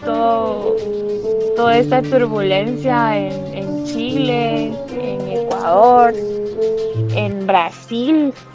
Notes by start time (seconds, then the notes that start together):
0.02 D4
0.22 C#4
0.40 B3
0.61 A3
0.80 G#3
1.22 A3
1.65 D3
2.86 D4
3.26 C#4
3.65 D4
4.08 D3
4.49 D4
4.69 C#4
4.91 B3
5.30 A#3
5.71 B3
5.94 A3
6.11 G#3
6.55 A3
6.93 A2